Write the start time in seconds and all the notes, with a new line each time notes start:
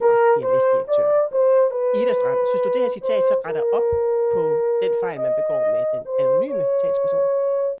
0.01 A#4
0.41 C5
0.87 D5
1.31 C5
1.71 B4
3.01 C5
3.45 A#4
5.15 D#5
6.05 C5
6.47 C#5